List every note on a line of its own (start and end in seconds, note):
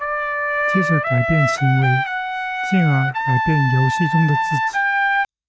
0.00 1.03 D5
1.03 1.56 E5
1.56 1.82 F#5
1.82 2.06 G5
2.06 3.11 F#5
3.14 4.72 A5
4.73 5.25 G5